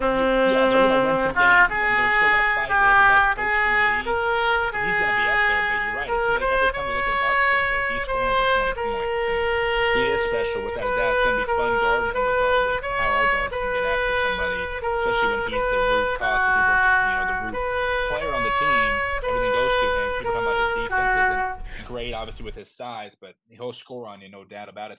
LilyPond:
\new Staff \with { instrumentName = "oboe" } { \time 4/4 \tempo 4 = 89 c'2 f'8 gis'4. | g'4 gis'4 ais'4 gis'4~ | gis'4 ais'8 c''8 cis''2 | c''4 ais'2. |
b'4 ais'4 b'4 cis''4 | b'2 ais'4 b'4 | fis'2 b'4 cis''4~ | cis''8 b'4. ais'4 fis'4 | }